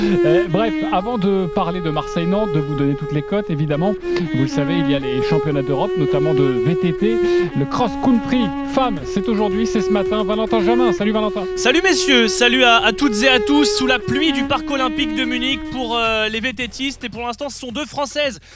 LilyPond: \new Staff \with { instrumentName = "viola" } { \time 4/4 \tempo 4 = 120 f'4 dis'4 gis'2~ | gis'2.~ gis'8 fis'8 | f'8 dis'8 cis'4 gis'4 fis'4~ | fis'2 f'4 cis'4~ |
cis'2 fis'2~ | fis'4 f'4 fis'2~ | fis'2 gis'2 | fis'8 cis'8 dis'2. | }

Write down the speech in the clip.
Euh, bref, avant de parler de Marseille-Nantes, de vous donner toutes les cotes, évidemment, vous le savez, il y a les championnats d'Europe, notamment de VTT. Le cross-country femme, c'est aujourd'hui, c'est ce matin. Valentin Jamin, salut Valentin. Salut messieurs, salut à, à toutes et à tous sous la pluie du parc olympique de Munich pour euh, les VTTistes et pour l'instant ce sont deux françaises